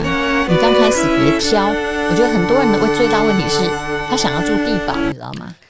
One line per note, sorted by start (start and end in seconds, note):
0.00 0.45 A#3
0.00 0.47 C#4
0.00 0.48 C#5
0.00 0.48 F#5
0.45 0.92 B3
0.45 0.93 F#4
0.45 1.18 B4
0.45 0.95 D5
0.94 1.40 C#4
0.94 1.42 E4
0.94 1.42 E5
1.18 5.12 A4
1.41 2.34 D4
1.41 4.92 D4
1.41 5.12 F#5
2.35 4.21 D3
4.21 4.90 D4
4.90 5.12 C#4
4.90 5.12 E4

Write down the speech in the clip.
呃你刚开始别挑，我觉得很多人的问最大问题是他想要住地堡，你知道吗？